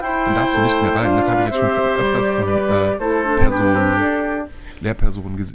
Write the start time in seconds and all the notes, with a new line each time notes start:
0.00 E4 C5 G5
0.52 A3
1.00 D4 F4 F5
1.25 B4
1.47 C4 C5 E5
1.53 G4
1.99 G3 D5
2.46 B4
2.98 A3 E4 A4 C5
3.24 D4
3.37 C4
3.45 B3 D4 G4 B4
3.73 C4
3.95 D4 A4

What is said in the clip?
dann darfst du nicht mehr rein. Das habe ich jetzt schon von, öfters von äh, Personen, Lehrpersonen